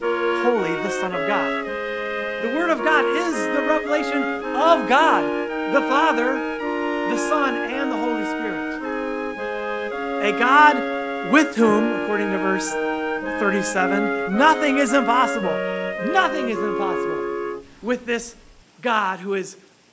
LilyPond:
<<
  \new Staff \with { instrumentName = "trumpet" } { \time 4/4 \tempo 4 = 109 cis''4 fis''4 e''4 dis''4~ | dis''4 cis''4 dis''4 f''4 | gis''2 g''4. gis''8 | ais''4 gis''4 fis''2 |
gis''2 f''2~ | f''4 gis''2 g''4 | gis''4 f''4 fis''4 f''4 | dis''2 cis''2 | }
  \new Staff \with { instrumentName = "clarinet" } { \time 4/4 ais'4. c''8 cis''4 c''4~ | c''4 ais'4 gis'2~ | gis'4 ais'2.~ | ais'1 |
gis'4 c''4 cis''2~ | cis''4 ais'2. | c''4 gis'4 dis''4 cis''4~ | cis''4 c''4 gis'2 | }
  \new Staff \with { instrumentName = "clarinet" } { \time 4/4 f'4 fis'4 gis'2~ | gis'4 f'4 dis'4 cis'4 | dis'4 f'4 dis'2 | f'2 dis'2~ |
dis'4 gis'2.~ | gis'4 f'4 dis'2~ | dis'4 cis'4 gis'2 | ais'4 gis'8 fis'8 f'2 | }
  \new Staff \with { instrumentName = "bassoon" } { \time 4/4 ais4 dis'4 cis'4 gis4~ | gis4 ais4 c'4 cis'4 | c'4 d'4 dis'2 | d'2 dis'2 |
c'4 gis4 cis'2~ | cis'4 d'4 dis'4 dis4 | gis4 cis'4 c'4 cis'4 | fis4 gis4 cis2 | }
>>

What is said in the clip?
Holy, the Son of God. The Word of God is the revelation of God, the Father, the Son, and the Holy Spirit. A God with whom, according to verse 37, nothing is impossible. Nothing is impossible with this God who is